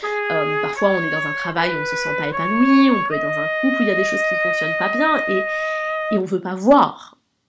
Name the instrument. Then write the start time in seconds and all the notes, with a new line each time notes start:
trumpet
0.02 G#4
0.75 C#5
1.56 B4
2.32 C#5
3.10 D#5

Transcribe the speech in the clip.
Euh, parfois, on est dans un travail où on se sent pas épanoui, on peut être dans un couple où il y a des choses qui ne fonctionnent pas bien, et, et on veut pas voir.